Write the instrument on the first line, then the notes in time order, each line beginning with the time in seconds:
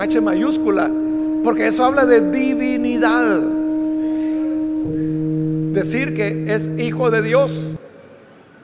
tuba
0.00 D#4
1.98 D4
2.89 D#4
4.84 D#3